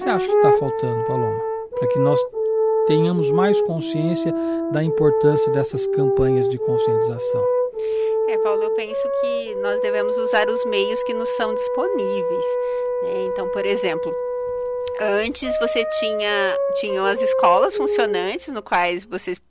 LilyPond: \new Staff \with { instrumentName = "horn" } { \time 4/4 \tempo 4 = 105 fis'8 gis'8 a'2 b'4 | a'4. gis'4 e'4.~ | e'8 a'4. g'4. a'8~ | a'8 b'4 a'2 cis''8~ |
cis''8 b'2.~ b'8~ | b'1~ | b'2. dis''4~ | dis''8 cis''4 c''16 ais'16 c''4 gis'4 | }